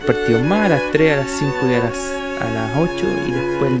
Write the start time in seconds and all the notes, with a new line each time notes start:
0.00 D4 F#4 A4 F#5
0.43 B4 G#5
0.95 C#4 C#5 A5
1.43 B3
1.89 C#4 G#5
2.84 C#3 F4
3.31 B4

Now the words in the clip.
partidos más, a las 3, a las 5 y a las, a las 8. Y después el